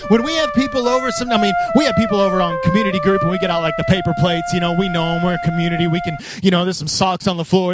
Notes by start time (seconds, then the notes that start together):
0.01 D5
0.82 E5
1.26 F5
1.67 E5
2.08 D5
2.49 C5
2.90 D5
3.31 E5
3.93 F5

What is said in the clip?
When we have people over, some I mean, we have people over on community group and we get out like the paper plates. You know, we know them. We're a community. We can, you know, there's some socks on the floor.